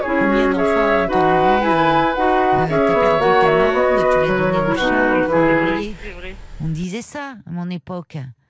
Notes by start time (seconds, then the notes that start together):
0.00 C#4 E4 G#4 C#5
0.28 F#4
0.55 G#4 C#5 E5
1.07 D#4 F#4 B4 F#5
1.61 E4 G#5
2.14 D#4 F#4 F#5
2.67 C#4 G#4 C#5 E5
2.92 B3
3.18 A#3 F#4 F#5
3.46 E5
3.72 B3 D#5
4.00 B4
4.27 F#3 C#5
4.53 A#4
4.65 E4
4.75 B2 D#4 F#4 B4
5.26 E3 E4 G#4